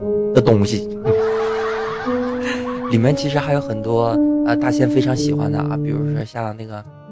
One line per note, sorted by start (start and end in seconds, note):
0.00 1.03 G#3
1.03 2.05 A3
2.05 3.08 B3
3.09 4.10 C#4
4.10 5.13 D4
5.15 6.19 D3